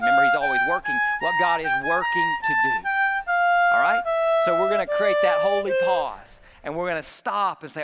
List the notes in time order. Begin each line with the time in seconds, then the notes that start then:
0.00 F5
0.39 G5
0.83 G#5
1.19 A#5
1.63 G5
1.82 G#5
2.00 A#5
2.41 A5
2.82 G5
3.26 F5
4.03 E5
4.87 D5
5.66 C5